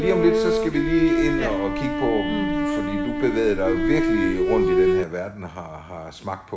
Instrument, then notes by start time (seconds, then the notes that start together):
viola
0.00 A3
0.73 E4
1.47 D4
3.64 E4
4.35 F#4